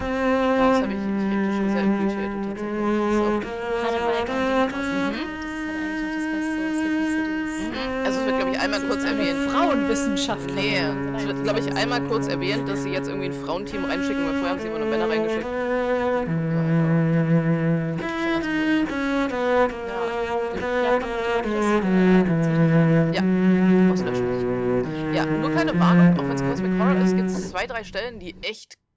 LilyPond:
\new Staff \with { instrumentName = "cello" } { \time 4/4 \tempo 4 = 70 c'4 g2 gis4 | ais4 c'8 cis'8 dis'2~ | dis'4 c'4 cis'2 | cis1 |
cis'4 a4 b4 e4~ | e4 e'8 dis'8 cis'8 b8 ais4 | b8 ais8 gis8 fis8 e4 fis4 | b,4 dis4 f8 cis8 fis4 | }